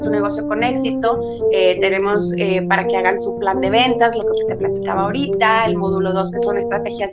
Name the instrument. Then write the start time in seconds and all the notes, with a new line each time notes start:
tuba
0.00 D4
0.68 C4
1.03 A#3
1.39 A3
1.76 G3
2.12 F3
2.81 A#3
3.53 C4
3.85 A#3
4.20 A3
4.58 G3
4.94 F3
5.26 G3
5.65 F3
6.32 A#3